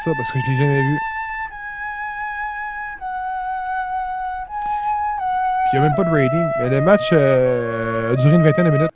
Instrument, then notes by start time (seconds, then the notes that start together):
flute
0.00 A5
1.50 G#5
2.98 F#5
4.47 G#5
5.18 F#5
5.92 E5
6.64 D#5
7.42 C#5
8.15 D#5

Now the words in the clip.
ça, parce que je l'ai jamais vu. Puis il n'y a même pas de rating. Mais le match euh, a duré une vingtaine de minutes.